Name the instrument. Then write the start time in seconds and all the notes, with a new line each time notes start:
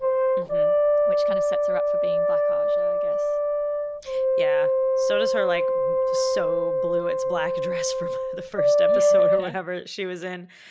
horn
0.00 C5
0.48 D5
4.05 C5
8.54 D5